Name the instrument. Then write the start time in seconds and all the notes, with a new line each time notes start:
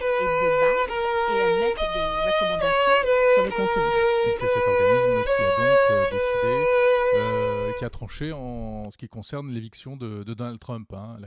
violin
0.00 B4
0.88 A#4
1.77 D#5
2.60 C#5
3.03 B4
3.50 A#4
4.40 B4
5.25 C#5
6.11 B4